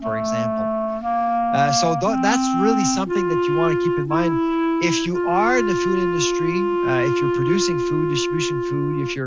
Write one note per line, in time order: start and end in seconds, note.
0.00 1.01 A3
1.01 2.02 A#3
2.05 3.06 C4
3.06 4.06 F4
4.06 5.08 E4
5.11 9.18 F4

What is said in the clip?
for example. Uh, so th- that's really something that you want to keep in mind. If you are in the food industry, uh, if you're producing food, distribution food, if you're